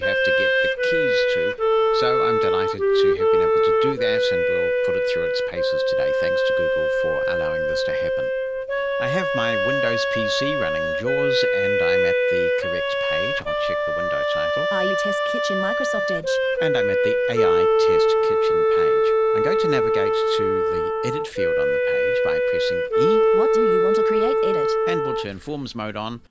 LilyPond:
\new Staff \with { instrumentName = "clarinet" } { \time 4/4 \tempo 4 = 76 c''4 b'4 a'4. g'8 | a'4 b'2 c''4~ | c''2. cis''4~ | cis''2 b'2 |
cis''4 d''2.~ | d''8 c''8 b'4 a'2~ | a'2. b'4~ | b'4 a'2. | }